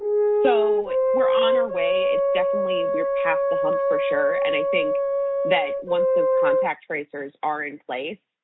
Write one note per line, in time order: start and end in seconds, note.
0.00 0.83 G#4
0.86 1.68 C5
1.68 5.85 C#5
5.86 6.68 C5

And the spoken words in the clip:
So we're on our way. It's definitely, we're past the hump for sure. And I think that once those contact tracers are in place,